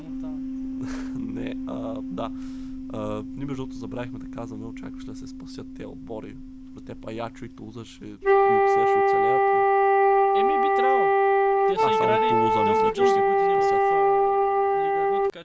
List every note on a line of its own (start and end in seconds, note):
0.00 8.22 C4
8.22 11.74 G4
11.74 12.92 A4
12.95 15.30 G4